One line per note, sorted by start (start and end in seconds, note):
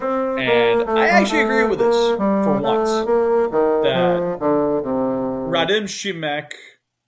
0.00 0.43 C4
0.46 0.85 A#3
0.85 1.07 A3
1.10 1.28 G3
1.28 1.72 A3
1.77 2.18 A#3
2.18 2.61 G3
2.62 3.05 A3
3.05 3.48 A#3
3.51 3.93 D#3
3.93 4.36 F3
4.39 4.82 D3
4.82 5.67 C3